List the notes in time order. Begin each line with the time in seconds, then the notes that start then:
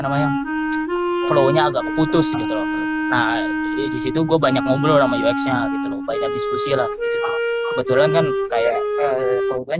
0.00 C#4
0.43 D#4
0.87 F4
1.76 D#4
4.38 C#4
6.09 G#4
6.97 A#4
7.84 G4
8.49 A#4
8.71 G#4
9.15 G4